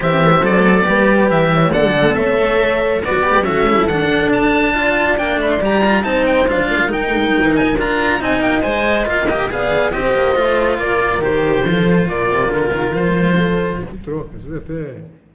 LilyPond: <<
  \new Staff \with { instrumentName = "oboe" } { \time 4/4 \tempo 4 = 139 e''4 d''2 e''4 | fis''4 e''2 d''4 | e''4 fis''4 a''2 | g''8 b''16 c'''16 ais''4 a''8 g''8 f''4 |
g''4. gis''8 ais''4 gis''8 g''8 | gis''4 f''8 dis''8 f''4 dis''4~ | dis''4 d''4 c''2 | d''4 ais'4 c''2 | }
  \new Staff \with { instrumentName = "horn" } { \time 4/4 c''2 b'4. cis''8 | d''4 cis''2 b'4 | a'2. d''4~ | d''2 c''4. ais'8~ |
ais'2. dis''4~ | dis''2 d''4 c''4~ | c''4 ais'2 a'4 | ais'2. a'4 | }
  \new Staff \with { instrumentName = "cello" } { \time 4/4 g'4 a'4 g'2 | a'2. fis'8 g'8 | fis'8 e'8 d'2 f'4 | d'4 g'8 f'8 dis'4 f'4 |
dis'2 f'4 dis'4 | c''4 f'8 g'8 gis'4 g'4 | f'2 g'4 f'4~ | f'1 | }
  \new Staff \with { instrumentName = "cello" } { \time 4/4 e4 fis4 g4 e4 | d4 a2 b4 | cis'4 d'2. | ais8 a8 g4 c'4 d'4 |
dis'2 d'4 c'8 ais8 | gis4 ais4 b4 c'8 ais8 | a4 ais4 dis4 f4 | ais,8 c8 d8 dis8 f2 | }
>>